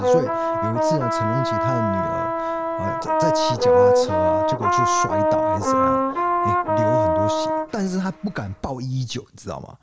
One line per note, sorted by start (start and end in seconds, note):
0.00 0.25 B3
0.25 0.74 E4
0.74 1.00 D#4
1.00 3.05 E4
3.06 3.57 D#4
3.58 4.07 B3
4.07 4.59 D#4
4.63 5.09 F4
5.09 5.60 D#4
5.63 6.14 C4
6.15 6.65 F4
6.65 7.68 D#4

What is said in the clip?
嗯、所以有一次呢，陈龙奇他的女儿啊，在在骑脚踏车啊，结果就摔倒还是怎样。哎、欸，流很多血，但是他不敢报一一九，你知道吗？